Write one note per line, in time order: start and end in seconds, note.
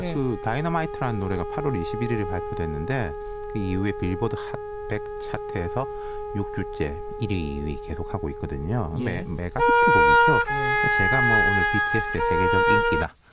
0.00 9.57 G#4
9.57 10.44 A#4
10.46 12.17 G#4
12.17 13.04 A#4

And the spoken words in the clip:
네. 그 다이너마이트라는 노래가 8월 21일에 발표됐는데 그 이후에 빌보드 핫100 차트에서 6주째 1위, 2위 계속 하고 있거든요. 예. 매, 메가 히트곡이죠. 예. 제가 뭐 오늘 BTS의 세계적 인기나